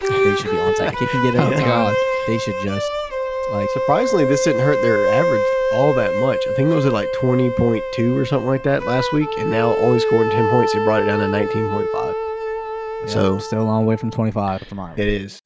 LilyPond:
\new Staff \with { instrumentName = "violin" } { \time 4/4 \tempo 4 = 135 g'4 a'4 b'4 c''4~ | c''2 d''4 c''4~ | c''1~ | c''1~ |
c''2.~ c''8. b'16~ | b'8. a'2.~ a'16~ | a'1~ | a'1 | }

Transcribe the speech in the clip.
They should be onside kicking it oh every. God. They should just like Surprisingly, this didn't hurt their average all that much. I think it was at like twenty point two or something like that last week, and now only scoring ten points, they brought it down to nineteen point five. Yeah, So still a long way from twenty five from Iowa. it is.